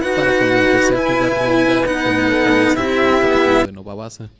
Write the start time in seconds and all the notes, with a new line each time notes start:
0.00 D#4 F#4 B4 F#5
0.93 E4 G#5
1.85 B3 D#4 F#5
2.28 A4
2.74 C4 E4 G4 E5
3.21 B3